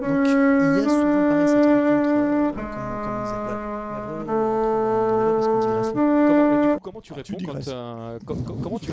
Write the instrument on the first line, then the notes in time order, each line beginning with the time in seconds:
bassoon
0.00 C#4
0.83 D4
2.56 G#3
4.26 A3
5.93 D4